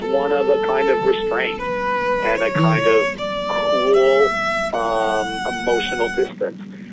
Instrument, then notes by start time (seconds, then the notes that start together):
violin
0.01 A4
1.58 B4
2.36 C#5
3.18 D5
3.93 E5
4.73 F#5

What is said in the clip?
one of a kind of restraint and a kind of cool um, emotional distance